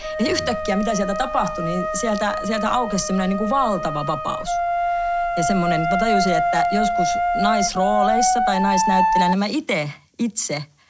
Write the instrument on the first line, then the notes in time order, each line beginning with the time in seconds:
flute
0.00 D#5
4.45 F5
7.71 F#5
8.52 A5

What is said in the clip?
Ja yhtäkkiä mitä sieltä tapahtui, niin sieltä, sieltä aukesi semmoinen niin kuin valtava vapaus. Ja semmoinen, mä tajusin, että joskus naisrooleissa tai naisnäyttelijänä mä itse, itse